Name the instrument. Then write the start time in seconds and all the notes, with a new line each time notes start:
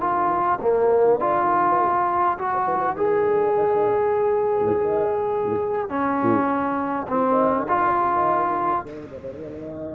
trombone
0.00 F4
0.61 A#3
1.20 F4
2.38 F#4
2.96 G#4
5.89 C#4
7.07 C4
7.68 F4